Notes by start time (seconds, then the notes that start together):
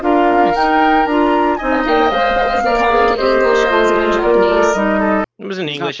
0.00 D4 F4 A#4 F5
0.55 D#4 G5
1.05 D4 F4 A#5
1.55 C4 D#4 D#5 G#5
1.86 A#3 G5
2.09 G#3 C5 F5
2.63 A#3 A#4 D5
2.89 G#4
3.15 C4 G4 C5 D#5
3.43 A#3
3.68 A3 F4
4.21 A#3 A#4 D5
4.48 A3
4.73 G3 D#4 D#5
4.99 A4